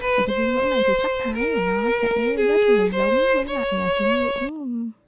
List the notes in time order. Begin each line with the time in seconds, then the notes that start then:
0.00 B4
0.27 C5
1.34 A#4
2.36 G#4
2.92 C5
3.47 C#5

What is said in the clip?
ở cái tín ngưỡng này thì sắc thái của nó sẽ rất là giống với lại tín ngưỡng